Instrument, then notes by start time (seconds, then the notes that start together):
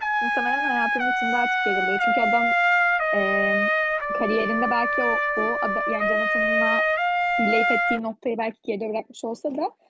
trumpet
0.00 G#5
0.99 F#5
1.99 F5
3.00 D#5
4.00 D5
5.99 D#5
6.97 F5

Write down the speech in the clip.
muhtemelen hayatının içinde artık yer alıyor. Çünkü adam e, kariyerinde belki o, o ada, yani Jonathan'la relate ettiği noktayı belki geride bırakmış olsa da